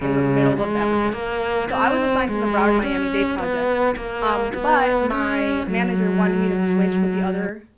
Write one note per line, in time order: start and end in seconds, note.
0.00 0.57 C#3
0.57 1.12 G#3
1.12 1.69 A#3
1.71 2.27 C4
2.27 2.82 G#3
2.82 3.38 C#4
3.38 3.95 B3
3.96 4.52 A#3
4.54 5.10 B3
5.10 5.66 C#4
5.66 7.49 F#3